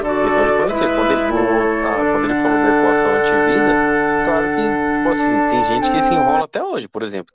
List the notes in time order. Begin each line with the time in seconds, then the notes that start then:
0.00 D3 F#4 A4 D5
0.68 G#3 E4 B4 E5
1.31 A3 A4 C#5
1.94 D3 D4 D5
2.27 F#5
5.16 D4 A5
5.80 C4 G5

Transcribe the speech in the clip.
questão de conhecer. Quando ele, o, a, quando ele falou da equação antivida, claro que, tipo assim, tem gente que se enrola até hoje, por exemplo.